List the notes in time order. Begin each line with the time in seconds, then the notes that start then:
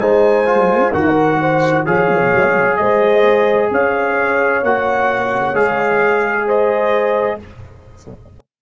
0.00 G#3 D#4 C5 G#5
0.45 F4
0.92 D#3 F#4 A#4 F#5
1.39 C5
1.85 F3 G#4 C#5 F5
2.33 F#3
2.77 G#3 C5 D#5
3.71 C#4 C#5 F5
4.63 A#3 F#4 F#5
5.54 G#3 G#4 F5
6.46 C5 D#5